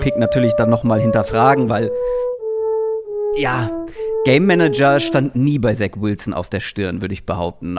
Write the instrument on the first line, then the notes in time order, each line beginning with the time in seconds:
horn
0.00 D5
0.83 C#5
1.27 A4
1.75 B4
2.39 A4
3.04 G#4
3.47 E4
3.95 A4
4.40 G#4
4.84 E4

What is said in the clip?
Pick natürlich dann noch mal hinterfragen, weil ja, Game Manager stand nie bei Zach Wilson auf der Stirn, würde ich behaupten.